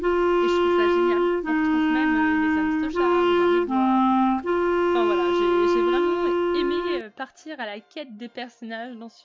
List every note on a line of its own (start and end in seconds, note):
0.00 1.42 F4
1.42 2.90 D#4
2.93 3.66 F4
3.66 4.40 C4
4.43 7.01 F4